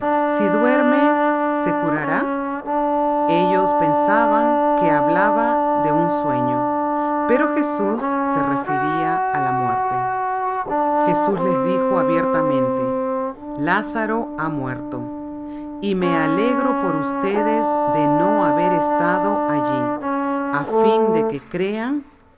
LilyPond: \new Staff \with { instrumentName = "trombone" } { \time 4/4 \tempo 4 = 90 d'2. cis'4 | d'1~ | d'1 | cis'4 fis'2. |
d'4 c'2. | d'1 | cis'2 d'2~ | d'2 cis'4 a4 | }